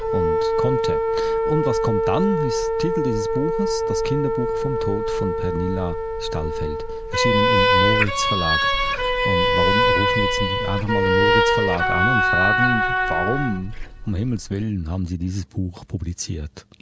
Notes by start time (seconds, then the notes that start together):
0.00 A4
7.12 B4
8.06 C#5
8.97 B4
10.87 A#4
11.78 F#4